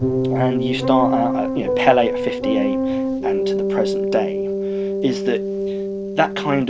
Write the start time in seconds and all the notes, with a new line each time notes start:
0.00 C3
0.80 C4
1.64 B3
2.41 C4
3.20 G3